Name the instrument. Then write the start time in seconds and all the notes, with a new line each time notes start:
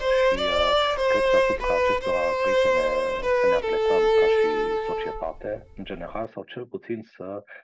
violin
0.00 C5
0.37 D5
0.96 C5
1.60 B4
2.01 C5
3.22 B4
3.61 A4